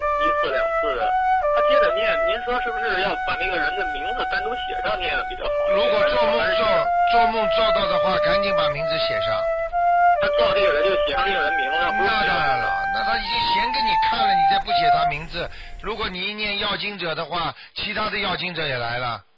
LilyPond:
\new Staff \with { instrumentName = "flute" } { \time 4/4 \tempo 4 = 127 d''4 e''4 fis''4 d''4 | e''4 fis''2.~ | fis''2.~ fis''8 d''8~ | d''4. e''4 f''4 e''8~ |
e''8 d''2 e''4.~ | e''8 f''4 d''2 g''8~ | g''1 | ais''4 a''4 g''4 f''4 | }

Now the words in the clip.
一次两次。他接着念，您说是不是要把那个人的名字单独写上念比较好？如果做梦做做梦做到的话，赶紧把名字写上。他做到这个人就写上这个人名字，那当然了，那他已经显给你看了，你再不写他名字，如果你一念要经者的话，其他的要经者也来了。